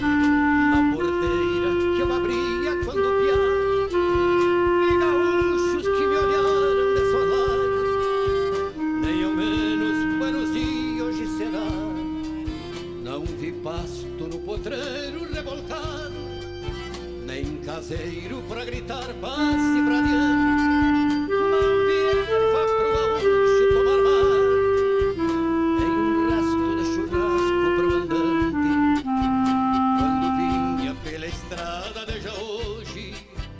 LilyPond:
\new Staff \with { instrumentName = "clarinet" } { \time 4/4 \tempo 4 = 62 d'4 f'2 g'4 | f'2 g'2~ | g'4 dis'2.~ | dis'4 f'2.~ |
f'1 | d'2 g'4 a'4 | g'2 e'2 | f'4 e'8 d'8 c'2 | }